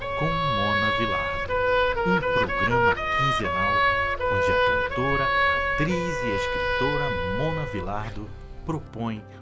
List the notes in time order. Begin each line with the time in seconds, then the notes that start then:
0.00 C#5
1.48 B4
1.95 A#4
2.21 B4
2.47 C#5
2.70 A#4
2.96 D#5
3.43 C#5
4.19 B4
4.90 C#5
5.89 B4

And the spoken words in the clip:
com Mona Vilardo, um programa quinzenal onde a cantora, atriz e escritora Mona Vilardo propõe